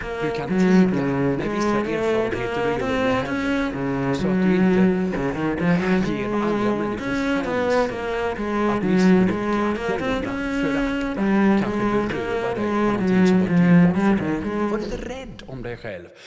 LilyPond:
\new Staff \with { instrumentName = "cello" } { \time 4/4 \tempo 4 = 129 ais4 fis4 cis4 gis4 | a4 ais4 c'4 cis'4 | cis4 fis2 cis8 dis8 | f8 fis8 gis2 cis'4 |
b4 ais4 gis4 fis4 | gis4 ais8 c'8 cis'2 | g4 gis4 ais4 gis4 | fis4 f4 g8 dis8 gis4 | }